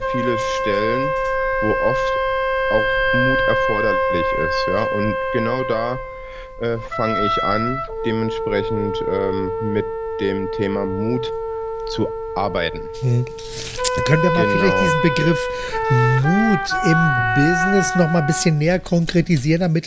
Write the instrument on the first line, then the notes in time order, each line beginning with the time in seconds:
oboe
0.00 C5
6.90 E5
7.88 A4
13.77 B4
15.71 A4
16.23 G4
16.69 F#4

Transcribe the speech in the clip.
viele Stellen, wo oft auch Mut erforderlich ist. Ja. Und genau da äh, fange ich an, dementsprechend ähm, mit dem Thema Mut zu arbeiten. Hm. Können wir mal genau. vielleicht diesen Begriff Mut im Business noch mal ein bisschen näher konkretisieren, damit